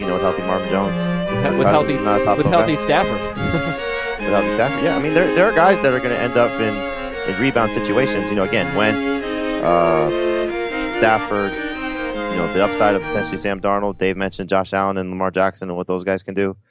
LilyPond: <<
  \new Staff \with { instrumentName = "violin" } { \time 4/4 \tempo 4 = 143 dis''2 d''2 | c''2 dis''2 | f''4 fis''4 gis''8. fis''16 f''8 fis''8 | gis''2 f''2~ |
f''4 fis''4 gis''2 | f''2 dis''4 cis''4 | dis''4 f''2 g''4~ | g''4 f''2 g''4 | }
  \new Staff \with { instrumentName = "violin" } { \time 4/4 c''2. b'4 | g'2 c''2 | cis''2 c''4 cis''4 | gis'4 c''4 cis''2~ |
cis''2 c''2 | gis'2. ais'4 | c''4 ais'2. | c''2 ais'2 | }
  \new Staff \with { instrumentName = "viola" } { \time 4/4 g'4 gis'2 g'8 f'8 | dis'2 gis'2~ | gis'4 ais'4 dis'4 cis'4 | dis'4 gis'2.~ |
gis'4 ais'4 dis'2 | cis'2 dis'4 f'4~ | f'4. dis'8 f'8 d'8 dis'4~ | dis'2 d'4 ais4 | }
  \new Staff \with { instrumentName = "cello" } { \time 4/4 c'8 ais8 gis8 g8 f4 g4 | c'2 gis2 | cis'4 ais4 gis4 ais4 | c'4 gis4 cis'2~ |
cis'8 c'8 ais4 gis2 | cis4 cis'4 c'4 ais4 | a4 ais8 c'8 d'8 ais8 dis'8 d'8 | c'8 ais8 gis4 ais4 dis4 | }
>>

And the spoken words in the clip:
You know, with healthy Marvin Jones. With, with healthy is not a top with 12 guy. healthy Stafford. with healthy Stafford. Yeah, I mean there there are guys that are going to end up in in rebound situations. You know, again, Wentz, uh, Stafford. You know, the upside of potentially Sam Darnold. Dave mentioned Josh Allen and Lamar Jackson and what those guys can do.